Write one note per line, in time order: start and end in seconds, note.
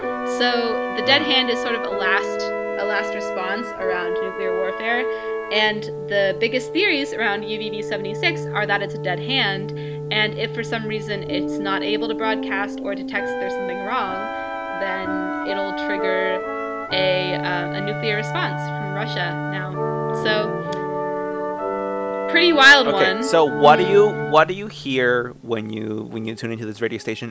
0.00 1.89 B3
0.00 1.88 F#4
0.00 3.75 B4
0.00 1.88 D5
1.89 3.77 G#3
1.89 5.63 E4
1.89 3.77 E5
3.78 5.63 A3
3.78 13.15 A4
3.78 5.63 C#5
5.63 11.26 D3
5.63 14.06 D4
5.63 13.13 F#5
11.27 12.19 D4
12.19 13.13 C4
13.14 14.08 B3
13.14 14.08 B4
13.14 15.03 G5
14.06 15.02 C#4
14.06 15.47 E4
14.06 19.70 A4
15.04 15.94 D4
15.04 15.97 F#5
15.48 16.41 D4
15.94 16.88 A3
15.94 16.89 E5
16.42 16.89 C#4
16.89 20.19 D3
16.89 19.72 D4
16.89 19.70 F#5
19.70 20.63 A3
19.70 20.64 F#4
19.70 21.57 D5
20.20 20.67 E3
20.63 21.59 F#3
20.63 22.51 D4
20.63 21.59 A4
21.57 22.52 G3
21.57 22.53 B4
21.57 23.44 E5
22.52 23.45 A3
22.52 23.45 C#4
22.52 24.41 A4
23.44 24.39 D3
23.44 24.39 A3
23.44 24.38 F#5